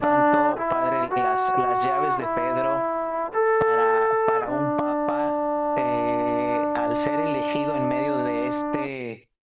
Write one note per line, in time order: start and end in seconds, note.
0.01 0.56 D4
0.57 1.10 E4
1.10 2.20 F#4
2.20 3.31 E4
3.33 4.44 A4
4.46 8.88 D4